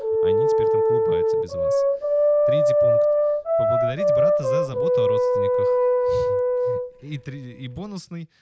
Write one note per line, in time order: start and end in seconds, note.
0.00 1.48 A4
1.48 1.97 C#5
2.00 3.45 D5
3.45 3.94 E5
3.96 4.43 D5
4.43 4.67 C5
4.72 6.94 B4